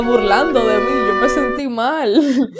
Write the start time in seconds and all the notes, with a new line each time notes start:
0.00 A#3 F#4 C#5 F#5
0.54 B3 B4 D5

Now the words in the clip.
burlando de mí. Yo me sentí mal.